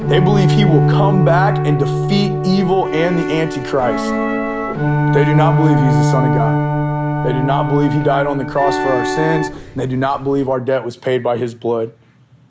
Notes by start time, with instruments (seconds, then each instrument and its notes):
0.00 double bass D3, saxophone F#4, viola A4, trumpet D5
2.83 double bass D4
3.80 double bass A3, saxophone C#4, trumpet E5
4.75 double bass D3, saxophone D4, trumpet F#5
8.56 double bass D4, saxophone F#4, trumpet A5